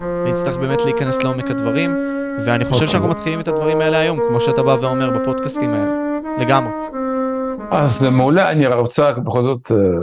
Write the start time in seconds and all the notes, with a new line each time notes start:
0.00 F3
0.68 A#3
1.05 C4
1.37 C#4
2.74 G#3
3.45 D#3
4.15 A#3
4.82 C4
5.53 D4
6.22 D#4
6.91 C4
7.57 G#3